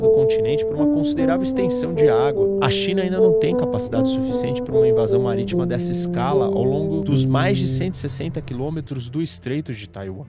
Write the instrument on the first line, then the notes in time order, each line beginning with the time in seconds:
tuba
0.00 A3
0.76 D4
1.18 C4
1.55 B3
1.95 A3
2.34 G3
3.16 A3
3.50 B3
3.94 C4
4.28 B3
4.72 A3
5.07 G3
5.51 F3
6.29 G3
7.08 C3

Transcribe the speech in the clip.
do continente por uma considerável extensão de água. A China ainda não tem capacidade suficiente para uma invasão marítima dessa escala ao longo dos mais de 160 quilômetros do Estreito de Taiwan.